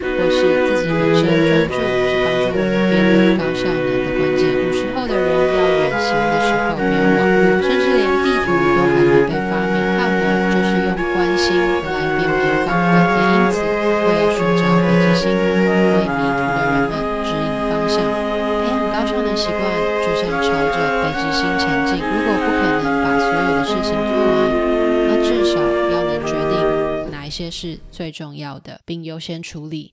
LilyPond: <<
  \new Staff \with { instrumentName = "clarinet" } { \time 4/4 \tempo 4 = 71 b'4. cis''8 dis''4 cis''4 | b'2 dis''4 f''4 | fis''4 gis''2 fis''4~ | fis''4 gis''4 fis''4 f''4 |
dis''4 cis''4. dis''8 f''4 | dis''1 | f''4 fis''4 gis''8 fis''8 f''4 | dis''2 d''4 dis''4 | }
  \new Staff \with { instrumentName = "viola" } { \time 4/4 fis'4 gis'8 ais'8 b'4 ais'4 | fis'2 b'2 | ais'4 b'8 cis''16 dis''16 cis''8 gis'8 ais'4~ | ais'4 cis''4. c''8 cis''4 |
c''4 cis''8 b'8 ais'4 gis'4~ | gis'2. c''4 | cis''2 gis'2~ | gis'8 fis'8 f'2 g'4 | }
  \new Staff \with { instrumentName = "viola" } { \time 4/4 dis'4 e'4 fis'4. e'8 | dis'2 fis'4 gis'4 | cis'8 fis'4. f'4 cis'4~ | cis'4 f'4 fis'4 gis'4~ |
gis'2 cis'2 | c'2. gis'4~ | gis'4 cis'4 dis'4 cis'4 | c'2 ais2 | }
  \new Staff \with { instrumentName = "cello" } { \time 4/4 b4 e4 b,4 fis4 | b,2 b8 ais8 gis4 | fis4 cis'4 cis4 fis4~ | fis4 ais4 dis4 f8 fis8 |
gis4 f4 fis4 cis4 | gis1 | cis'8 c'8 ais4 c'4 cis'4 | gis4 a4 ais4 dis4 | }
>>